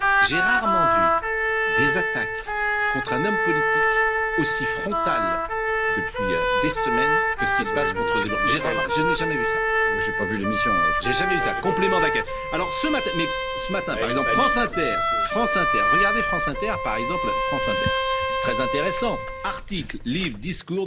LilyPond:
\new Staff \with { instrumentName = "oboe" } { \time 4/4 \tempo 4 = 98 g'8 fis'8 e'4 a'2 | gis'4 a'2. | e'4 a'4 b'4 a'4 | g'8 a'8 ais'8 d''8 c''8 ais'8 a'4~ |
a'4 d''4 g'4 a'4 | c''2. d''4 | e''4 d''2 c''4~ | c''1 | }